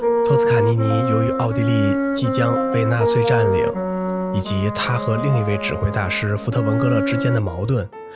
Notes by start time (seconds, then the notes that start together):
0.00 A#3
0.76 C4
1.48 C#4
2.21 C4
2.98 A#3
3.73 F#3
4.44 G#3
6.49 C#4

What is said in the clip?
托斯卡尼尼由于奥地利即将被纳粹占领，以及他和另一位指挥大师福特文格勒之间的矛盾，